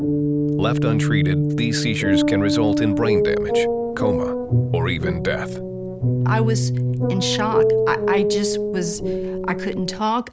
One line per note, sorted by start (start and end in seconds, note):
0.00 2.00 D3
2.03 3.00 D4
3.00 3.48 G#3
3.48 3.98 A#3
3.98 4.48 B3
4.50 5.00 B2
5.01 6.01 F#3
6.01 7.00 B2
7.00 7.50 B3
7.51 7.97 A3
7.97 8.97 G#3
9.01 10.00 F#3